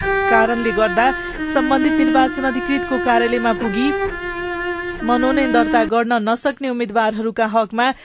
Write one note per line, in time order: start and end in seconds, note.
0.01 0.45 G4
0.45 1.35 F4
1.36 2.24 D#4
2.24 3.59 F4
3.64 4.09 G4
4.09 4.99 F4
4.99 5.89 D#4